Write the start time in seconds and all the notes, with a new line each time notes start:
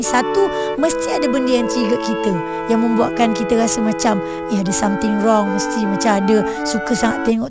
0.00 D3 F#4 A4 D5
0.76 G#3 E4 B4
1.55 A3 C#5
1.95 A4
2.30 E3 B4
3.08 G#4
4.60 C#4 A4 G5
5.41 B3 D4
5.79 C#4 E4
6.15 A3 C#4
6.53 D4 F#5
6.96 C#4 E4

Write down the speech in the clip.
satu mesti ada benda yang trigger kita yang membuatkan kita rasa macam eh ada something wrong mesti macam ada suka sangat tengok